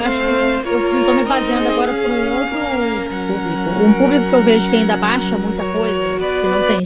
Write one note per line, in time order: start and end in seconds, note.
0.00 0.60 A3
0.00 0.63 C4
0.00 0.64 C5
0.00 0.62 F5
0.60 1.22 A#3
0.60 1.26 F4
0.60 1.57 A#4
0.60 1.25 C#5
1.22 1.84 C4
1.22 1.87 D#4
1.22 1.85 D#5
1.57 2.49 G#4
1.85 2.47 C#4
1.85 5.58 C#4
1.85 3.09 F5
2.47 3.09 A#3
2.47 6.19 A#4
3.10 6.18 F#3
3.10 5.58 F#5
5.58 6.80 F#4
5.58 6.19 C#5
6.18 6.80 B3
6.18 6.80 B4
6.18 6.80 D5